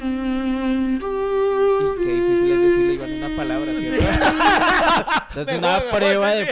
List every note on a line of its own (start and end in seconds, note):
0.00 1.00 C4
1.00 1.96 G4
1.96 2.96 F4
3.00 5.00 D#4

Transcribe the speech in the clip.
Y qué difícil es decirlo, Iván, una palabra, Sí. ¿cierto? Entonces, Mejor, una prueba sí, de sí.